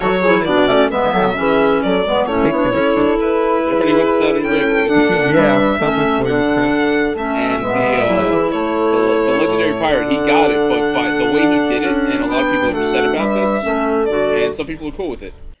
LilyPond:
<<
  \new Staff \with { instrumentName = "violin" } { \time 4/4 \tempo 4 = 132 cis''4 d''4 e''2 | d''4 cis''2 b'4~ | b'4.~ b'16 g''4 fis''4 e''16~ | e''4.~ e''16 fis''2 e''16~ |
e''2~ e''8. cis''4~ cis''16~ | cis''4.~ cis''16 fis''2~ fis''16~ | fis''2. g''4 | fis''4 e''2 d''4 | }
  \new Staff \with { instrumentName = "horn" } { \time 4/4 a'8 gis'8 fis'4 b'8 a'8 gis'4 | a'8 b'8 e'4 a'2 | gis'4.~ gis'16 a'2 b'16~ | b'8. a'2.~ a'16~ |
a'8. b'4 gis'4 a'4~ a'16~ | a'1~ | a'2. b'4 | fis'4 b'4 a'2 | }
  \new Staff \with { instrumentName = "clarinet" } { \time 4/4 fis'8 e'8 d'8 cis'8 b4 cis'4~ | cis'8 b8 cis'8 d'8 e'2~ | e'2~ e'8. d'4~ d'16~ | d'8. cis'4 d'2 cis'16~ |
cis'8. b4 e'2~ e'16~ | e'4.~ e'16 d'2~ d'16~ | d'1~ | d'2 cis'4 fis'4 | }
  \new Staff \with { instrumentName = "bassoon" } { \time 4/4 fis4 b8 a8 gis8 fis8 e4 | fis8 gis8 a8 b8 cis'8 d'8 e'4~ | e'4.~ e'16 cis'4 d'4 g16~ | g8. a4 d2 a16~ |
a8. gis4 fis8 e8 a4~ a16~ | a8. a,4 d2~ d16~ | d4 d'4 cis'4 b4 | a4 g4 a4 d4 | }
>>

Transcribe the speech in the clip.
I'm going to his house now. Take that shit. You already went to Saudi Arabia. I guess he's going. yeah, I'm coming for you, Prince. and the uh, the the legendary pirate he got it, but by the way he did it, and a lot of people are upset about this, and some people are cool with it.